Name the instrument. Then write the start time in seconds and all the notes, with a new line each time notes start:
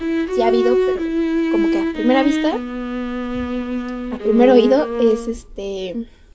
viola
0.00 E4
0.27 F#4
0.97 E4
1.94 D#4
2.50 B3
4.20 G#3
4.76 A#3